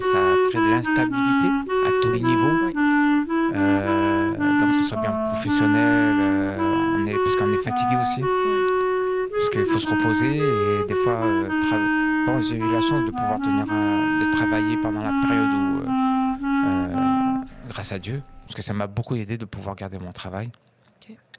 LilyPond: \new Staff \with { instrumentName = "clarinet" } { \time 4/4 \tempo 4 = 110 fis'4 e'8 dis'8 cis'4 fis'4 | e'4 d'4 e'8 d'8 e'4 | d'4 a4 d'2 | e'4 fis'4 b4 fis'4~ |
fis'4 gis'8 fis'16 e'16 dis'4 gis'4 | fis'8 e'8 dis'2 e'4 | b8 cis'8 dis'2~ dis'8 cis'8~ | cis'4 c'4 cis'4 c'4 | }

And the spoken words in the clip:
ça crée de l'instabilité à tous les niveaux. Oui. Euh, donc que ce soit bien professionnel, on est parce qu'on est fatigué aussi, parce qu'il faut se reposer et des fois, bon, j'ai eu la chance de pouvoir tenir, de travailler pendant la période où, euh, grâce à Dieu, parce que ça m'a beaucoup aidé de pouvoir garder mon travail.